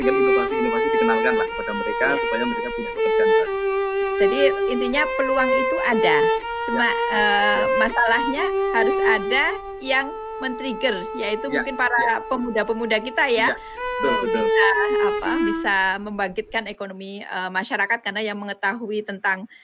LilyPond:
\new Staff \with { instrumentName = "violin" } { \time 4/4 \tempo 4 = 122 g'4 a'2 ais'4~ | ais'2 a'4 g'4~ | g'2 c''2 | a'4 ais'2 c''4 |
ais'4 g'2. | a'1~ | a'1 | b'4 a'4 gis'4 e'4 | }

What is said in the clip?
tinggal inovasi-inovasi dikenalkan lah kepada mereka yeah. supaya mereka punya pekerjaan baru. Jadi intinya peluang itu ada, cuma yeah. Uh, yeah. masalahnya harus ada yang men-trigger, yaitu yeah. mungkin para ya. pemuda-pemuda yeah. kita ya. Yeah betul, betul. bisa apa bisa membangkitkan ekonomi uh, masyarakat karena yang mengetahui tentang